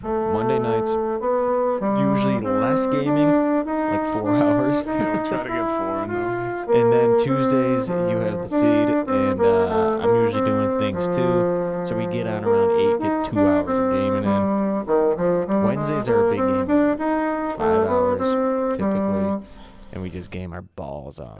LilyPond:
\new Staff \with { instrumentName = "bassoon" } { \time 4/4 \tempo 4 = 99 a2 b4 g4 | c'4 d'4 dis'4 d'4 | dis'4 e'4 f'4 ais4 | c'4 f4 d'4 c'8 ais8 |
a8 ais8 c'4 f2~ | f8 ais4 dis'8 d'8 c'4 g8~ | g8 dis8 f8 g8 gis8 ais8 c'8 d'8 | dis'4 a8 b8 c'4 g4 | }